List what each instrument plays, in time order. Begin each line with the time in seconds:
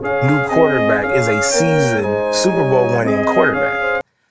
0.00 tuba C#4, trombone G#4, horn C#5, trumpet F5
0.49 tuba C4, trumpet D#5, horn D#5
1.01 tuba C#4, horn C#5, trumpet F5
1.51 tuba A#3, trombone A#4, trumpet G5
2.02 tuba G#3, trombone D#4, horn C5, trumpet G#5
2.50 tuba G3, horn C#5
3.01 tuba C4, trombone G#4, horn D#5, trumpet D#5
3.52 tuba C#4, horn C#5, trumpet F5
3.80 horn C5